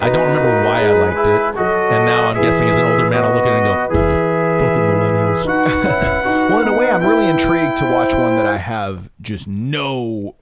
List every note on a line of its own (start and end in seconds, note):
0.00 0.41 B3
0.00 1.15 D#4
0.00 0.76 F#4
0.00 1.56 B4
0.41 0.78 A#3
0.76 1.56 G#3
0.76 1.54 G#4
1.15 1.54 E4
1.55 2.36 F#3
1.55 2.33 F#4
1.55 2.34 A4
1.55 2.32 D#5
2.32 3.12 E3
2.32 3.12 G#4
2.32 7.80 B4
2.32 3.10 E5
3.12 3.88 B3
3.12 3.89 F#4
3.12 3.90 D#5
3.88 5.44 E3
3.88 5.45 G#4
3.88 5.47 E5
5.44 5.83 D#4
5.44 5.85 F#4
5.44 7.00 F#5
5.85 6.24 C#4
5.85 6.24 E4
6.24 6.62 D#4
6.24 6.63 F#4
6.62 7.01 B3
6.62 7.00 D#4
7.00 8.56 E4
7.00 8.57 E4
7.00 8.56 G5
7.81 8.57 C5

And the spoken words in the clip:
I don't remember why I liked it. And now I'm guessing as an older man, I'll look at it and go, "Fucking millennials." Well, in a way, I'm really intrigued to watch one that I have just no